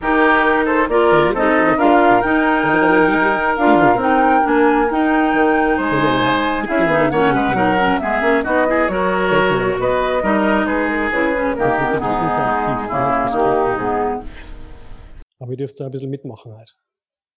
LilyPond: <<
  \new Staff \with { instrumentName = "flute" } { \time 4/4 \tempo 4 = 135 ais'4. c''8 d''4 dis''4 | f''4 g''2. | f''4 g''4 gis''4 g''4~ | g''4 gis''2 e''4 |
fis''2 e''4 dis''4 | cis''2 dis''2 | b'8 ais'8 b'4 ais'4 gis'4~ | gis'2 g'4 gis'4 | }
  \new Staff \with { instrumentName = "oboe" } { \time 4/4 g'4. a'8 ais'4 a'4 | ais'1~ | ais'1~ | ais'4 c''2 gis'4 |
cis''8 b'8 ais'4 gis'4 fis'8 gis'8 | ais'2 b'4 ais'4 | gis'2 g'4 dis'4~ | dis'4 e'4 dis'2 | }
  \new Staff \with { instrumentName = "clarinet" } { \time 4/4 dis'2 f'4 dis'4 | f'4 dis'2. | f'4 dis'4 d'4 dis'4~ | dis'2. e'8 dis'8 |
cis'4 dis'8 cis'8 b8 cis'8 dis'8 e'8 | fis'2. dis'4~ | dis'4 e'8 cis'8 ais8 b16 cis'16 b4~ | b4 ais2 b4 | }
  \new Staff \with { instrumentName = "bassoon" } { \time 4/4 dis2 ais4 c'4 | d'4 dis'4 dis4 dis'4 | d'4 c'4 ais4 dis'4 | dis4 gis2 cis'8 b8 |
ais8 gis8 fis4 gis8 ais8 b4 | fis2 b4 g4 | gis4 cis4 dis4 gis,4 | gis4 cis4 dis4 gis,4 | }
>>